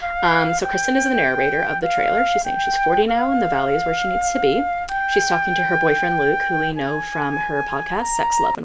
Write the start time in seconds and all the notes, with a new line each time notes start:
0.00 F5
0.63 G5
1.82 F5
2.44 G5
3.06 F5
4.88 G5
6.75 G#5
8.00 A#5